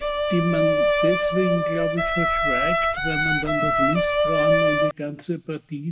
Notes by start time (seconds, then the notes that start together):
0.00 D5
1.97 E5
2.95 F#5
3.46 E5
3.94 D5